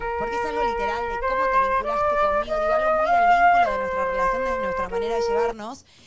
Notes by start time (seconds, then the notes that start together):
0.00 A#4
1.21 C5
1.83 D5
2.47 D#5
3.06 F5
3.65 C5
4.91 A#4